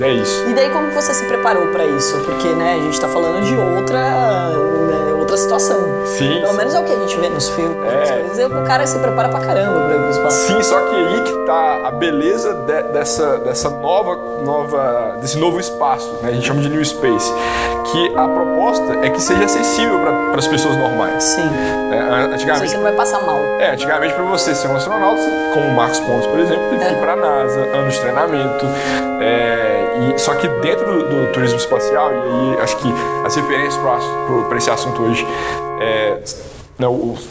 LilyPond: <<
  \new Staff \with { instrumentName = "trumpet" } { \time 4/4 \tempo 4 = 53 d''2 e''2 | d''2.~ d''8 e''8~ | e''8 f''4. dis''8 d''4.~ | d''1 |
dis''4 f''4 g''4 gis''4~ | gis''4 f''4 g''4 gis''4 | dis''4 f''2 dis''4~ | dis''8 cis''2.~ cis''8 | }
  \new Staff \with { instrumentName = "horn" } { \time 4/4 b'2 c''2 | b'2.~ b'8 c''8~ | c''8 f'2.~ f'8~ | f'2. ais'4~ |
ais'8 a'8 ais'2 gis'4 | c''4 cis''8 c''8 ais'4 c''4~ | c''4 cis''2~ cis''8 c''16 ais'16 | c''4 gis'2. | }
  \new Staff \with { instrumentName = "trombone" } { \time 4/4 g'1~ | g'1~ | g'8 c'2 ais4.~ | ais2. f'4 |
dis'4 f'4 dis'2 | gis'2 dis'2 | gis'2 ais'2 | gis'8 dis'8 f'2. | }
  \new Staff \with { instrumentName = "tuba" } { \time 4/4 g2 c'4 c4 | g2.~ g8 c8~ | c8 a2 ais4.~ | ais1 |
c'4 d'4 dis'4 c'4 | gis4 cis'4 dis'4 gis4~ | gis4 cis'8 c'8 ais8 gis8 fis4 | gis4 cis2. | }
>>